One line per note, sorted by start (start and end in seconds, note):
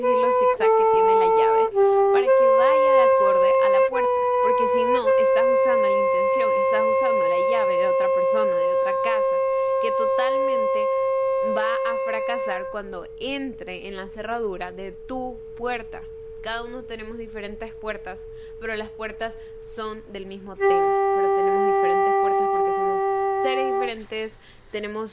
0.00 0.56 B4
0.58 1.69 A4
1.70 2.24 G4
2.24 3.90 C5
3.90 5.02 B4
5.03 12.79 C5
12.79 20.57 A4
20.57 23.90 G4